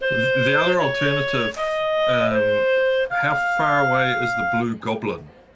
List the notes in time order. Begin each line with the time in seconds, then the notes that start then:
0.01 C5
0.77 C#5
1.56 D#5
2.30 C5
3.09 F5